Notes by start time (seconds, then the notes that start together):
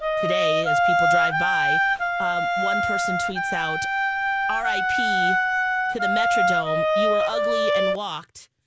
0.00 D#5
0.64 F5
1.31 G5
1.98 F5
3.34 G5
4.62 F#5
5.98 F5
6.63 D#5
7.32 D5